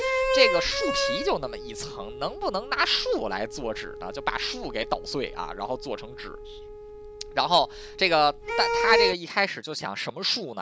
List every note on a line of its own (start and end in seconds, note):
0.00 0.65 C5
0.70 1.32 C#5
1.32 8.48 G#4
8.48 9.13 A#4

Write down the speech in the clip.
这个。树皮就那么一层，能不能拿树来做纸呢？就把树给捣碎啊，然后做成纸，然后这个。但他这个一开始就想什么树呢？